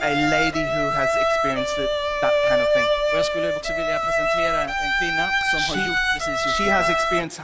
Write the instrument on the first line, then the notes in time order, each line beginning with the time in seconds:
violin
0.00 F5
0.53 E5
1.55 D5
3.63 E5
4.67 G5
5.73 F#5
6.19 E5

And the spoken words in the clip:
a lady who has experienced that kind of thing. Och jag skulle också vilja presentera en kvinna som har She, gjort precis just she det. has experienced